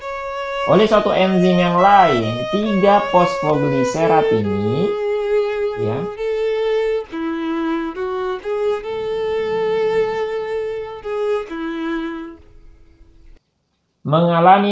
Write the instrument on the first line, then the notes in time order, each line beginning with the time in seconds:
violin
0.00 C#5
0.90 D#5
1.77 E5
2.21 D#5
2.65 C#5
3.52 B4
3.99 A4
4.43 G#4
6.16 A4
7.11 E4
7.95 F#4
8.43 G#4
8.83 A4
11.02 G#4
11.49 E4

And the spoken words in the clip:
Oleh suatu enzim yang lain, tiga fosfogliserat ini ya mengalami